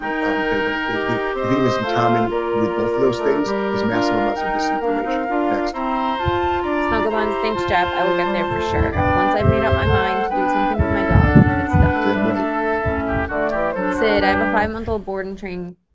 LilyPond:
<<
  \new Staff \with { instrumentName = "flute" } { \time 4/4 \tempo 4 = 131 g''2. dis''4 | f''4 d''2.~ | d''8 f''4 g''4 f''4.~ | f''8 ais''4 a''4 ais''4.~ |
ais''8 a''2. g''8~ | g''8 e''4 fis''4 g''4 e''8~ | e''8 fis''2 e''4.~ | e''4 d''4 c''4 b'4 | }
  \new Staff \with { instrumentName = "oboe" } { \time 4/4 ais'2. c''4~ | c''4 ais'2.~ | ais'1~ | ais'8 c''2 d''4 c''8~ |
c''2.~ c''8 d''8~ | d''8 c''2 b'4 a'8~ | a'4. b'4. a'4~ | a'8 g'8 fis'8 g'8 a'8 fis'8 g'4 | }
  \new Staff \with { instrumentName = "clarinet" } { \time 4/4 dis'2 g'2 | f'2.~ f'8 g'8~ | g'8 f'4 dis'4 d'8 dis'8 f'8~ | f'8 c'4 f'2 g'8~ |
g'8 f'2~ f'8 e'8 d'8~ | d'8 g'4 a'4 d'4 e'8~ | e'8 d'2.~ d'8 | cis'4 a4 d'2 | }
  \new Staff \with { instrumentName = "bassoon" } { \time 4/4 dis2 dis'4 c'4 | a4 ais2 a8 g8~ | g8 d'4 dis'4 ais8 c'8 d'8~ | d'8 e'4 f'4 d'4 e'8~ |
e'8 f'4 f8 g8 a4 b8~ | b8 c'4 a4 b4 cis'8~ | cis'8 d'8 cis'8 b8 a8 g8 a4 | a,4 d8 e8 fis8 d8 g4 | }
>>